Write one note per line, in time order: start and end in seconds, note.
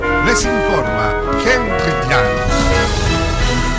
0.00 0.42 D4
0.00 0.42 F4
0.00 0.21 A#4
0.00 0.42 F5
0.23 0.43 G#4
0.42 0.82 D#4
0.42 1.24 D#4
0.42 0.84 G4
0.42 0.82 G5
0.82 1.23 G#3
0.82 1.66 G#4
0.82 1.23 F#5
1.24 1.44 C#4
1.24 1.45 E4
1.24 2.06 E5
1.44 1.65 B3
1.44 1.55 D#4
1.55 1.65 E4
1.66 2.08 A#3
1.66 2.49 F#4
1.66 2.07 C#5
2.06 2.46 B3
2.06 2.68 B4
2.06 2.47 D#5
2.46 2.87 C#4
2.46 2.87 E4
2.46 2.87 E5
2.68 2.87 A#4